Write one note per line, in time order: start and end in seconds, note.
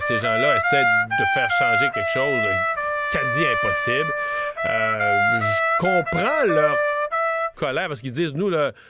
0.00 0.21 D5
0.22 0.63 E5
0.63 1.05 F5
1.09 1.49 G5
1.49 1.91 F5
1.92 2.76 E5
2.76 4.55 D5
4.56 4.98 E5
4.98 5.40 F5
5.40 5.82 E5
5.83 6.04 F5
6.05 6.13 E5
6.13 6.24 F5
6.24 6.45 E5
6.48 7.10 D5
7.10 7.53 E5